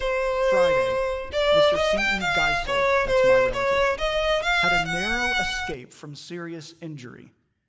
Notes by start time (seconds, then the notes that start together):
0.00 C5
1.32 D5
1.75 D#5
1.97 G5
2.20 F5
2.67 C#5
3.07 C5
3.53 C#5
3.98 D#5
4.42 F5
4.85 F#5